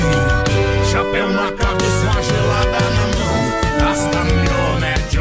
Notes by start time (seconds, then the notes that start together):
0.00 B3 D4 F#4 B4
0.52 G3 B4
1.56 F#3 F#4 A#4 C#5
2.13 B3 B4 D5
3.16 C#4 E4 A4 E5
3.68 D4 F#5
3.98 B4
4.23 A#3 C#4 C#5